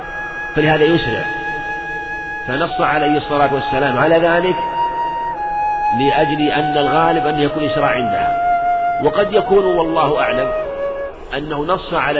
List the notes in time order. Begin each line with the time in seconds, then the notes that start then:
0.00 G#5
2.66 F#5
3.19 G#5
4.28 A#5
5.33 G#5
6.37 F#5
7.46 D#5
7.97 F5
9.03 D#5
9.31 F5
9.43 F#5
9.54 D#5
9.82 C#5
10.11 D#5
10.63 C#5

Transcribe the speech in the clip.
فلهذا يسرع. فنص عليه الصلاة والسلام على ذلك لأجل أن الغالب أن يكون إسراع عندها. وقد يكون والله أعلم أنه نص على